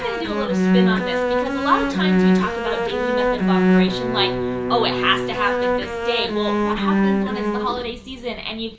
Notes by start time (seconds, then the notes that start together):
0.00 A#3
0.26 G#3
0.49 F#3
0.98 B3
1.46 C#4
1.94 F#3
2.42 A#3
2.90 B3
3.40 F#3
3.87 B2
5.33 B3
5.83 A#3
6.28 G#3
6.78 G3
7.27 G#3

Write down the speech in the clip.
kind of do a little spin on this because a lot of times we talk about daily method of operation like, oh, it has to happen this day. Well, what happens when it's the holiday season and you've